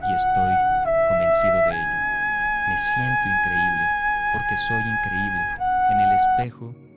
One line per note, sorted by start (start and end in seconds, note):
0.00 0.85 F#5
0.85 1.70 E5
1.70 5.56 G#5
5.58 6.43 F#5